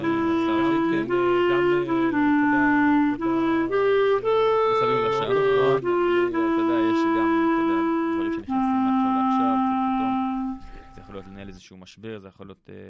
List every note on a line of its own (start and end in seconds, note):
0.00 1.05 E4
1.06 1.85 F4
1.86 2.11 E4
2.11 3.17 D4
3.17 3.68 E4
3.68 4.21 G4
4.22 5.27 A4
5.27 5.79 G4
5.81 6.30 F4
6.30 8.41 E4
8.47 10.58 C4